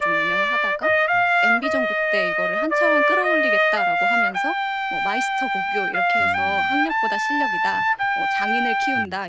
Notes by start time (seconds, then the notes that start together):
0.00 D5
0.81 D#5
1.07 F5
1.62 D#5
2.70 D5
3.23 D#5
3.77 F5
4.34 G5
5.93 F5
6.34 G5
6.89 A5
7.98 G5